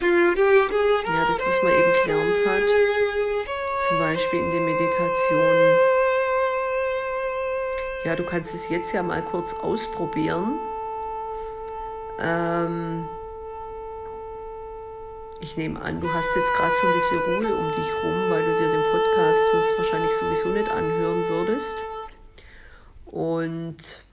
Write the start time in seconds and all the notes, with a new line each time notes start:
0.01 F4
0.35 G4
0.71 G#4
1.04 A#4
1.38 C5
2.07 G#4
3.46 C#5
4.14 C5
8.44 A4
16.03 B4
17.43 A4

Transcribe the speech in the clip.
Ja, das, was man eben gelernt hat, zum Beispiel in den Meditationen. Ja, du kannst es jetzt ja mal kurz ausprobieren. Ähm, ich nehme an, du hast jetzt gerade so ein bisschen Ruhe um dich rum, weil du dir den Podcast sonst wahrscheinlich sowieso nicht anhören würdest. Und